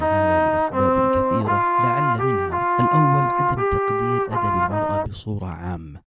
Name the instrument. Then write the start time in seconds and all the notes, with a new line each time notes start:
trombone
0.00 D#4
0.72 C4
1.47 F4
2.18 G4
2.52 F4
3.57 G4
4.34 F4
4.71 D#4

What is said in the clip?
هذا لأسباب كثيرة لعل منها. الأول عدم تقدير أدب المرأة بصورة عامة.